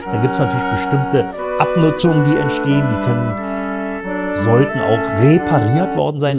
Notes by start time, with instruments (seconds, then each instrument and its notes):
0.00 bassoon F#3, clarinet C#4, oboe A#4, flute F#5
1.31 bassoon B3, clarinet F#4, oboe B4, flute D5
2.02 clarinet D4, oboe F#4, flute B4
2.36 bassoon A3
2.66 bassoon G3, oboe B4, flute E5
3.36 clarinet C#4, oboe A4
4.02 bassoon F#3, clarinet D4, flute D5
4.35 bassoon G3
4.68 bassoon A3, clarinet C#4, flute E5
5.32 bassoon D3, clarinet D4, flute F#5
5.69 clarinet C#4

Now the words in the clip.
Da gibt's natürlich bestimmte Abnutzungen, die entstehen, die können, sollten auch repariert worden sein.